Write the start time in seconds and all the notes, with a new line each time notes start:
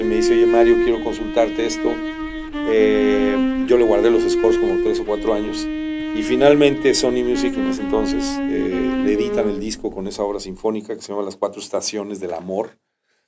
0.00 F4
0.91 D#4
2.52 D4
2.75 C4
3.67 F4
5.07 D#4
7.31 C#4
7.53 C4
7.78 C#4
8.70 C4
9.14 G#3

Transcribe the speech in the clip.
y me dice, oye Mario, quiero consultarte esto. Eh, yo le guardé los scores como tres o cuatro años. Y finalmente Sony Music en ese entonces eh, le editan el disco con esa obra sinfónica que se llama Las Cuatro Estaciones del Amor.